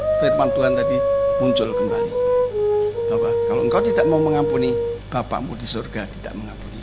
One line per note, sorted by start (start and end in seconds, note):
0.00 0.41 D#5
0.41 1.66 C#5
1.68 1.87 B4
1.87 2.08 A#4
2.11 2.50 B4
2.50 2.92 G#4
2.94 5.02 A#4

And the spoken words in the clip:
Firman Tuhan tadi muncul kembali. Bahwa kalau engkau tidak mau mengampuni bapakmu di surga tidak mengampuni.